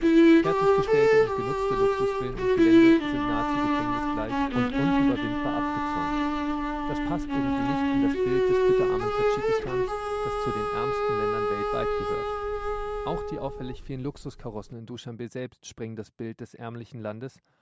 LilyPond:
\new Staff \with { instrumentName = "viola" } { \time 4/4 \tempo 4 = 140 e'4 g'4 a'4 g'4~ | g'4. fis'8 e'4 d'4~ | d'2 cis'8 b8 cis'4 | d'1~ |
d'4 cis'2 fis'4~ | fis'4 gis'4 a'8 fis'8 gis'4~ | gis'1~ | gis'1 | }